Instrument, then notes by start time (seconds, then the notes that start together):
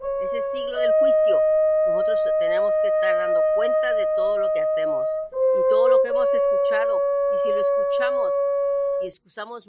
horn
0.00 C#5
0.74 D#5
5.32 C5
6.07 C#5